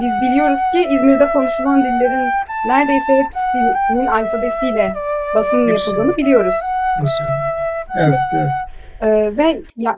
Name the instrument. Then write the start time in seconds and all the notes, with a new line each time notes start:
flute
0.00 F#5
0.83 E5
1.65 F#5
2.03 G5
2.47 A5
3.33 F#5
3.74 G5
3.94 F#5
4.16 E5
4.94 D5
6.21 E5
6.60 F#5
7.02 E5
7.87 F#5